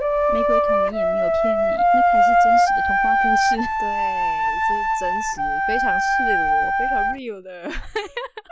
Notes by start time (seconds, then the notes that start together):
0.00 D5
0.92 E5
1.77 F5
2.66 G5
3.56 A5
5.36 G5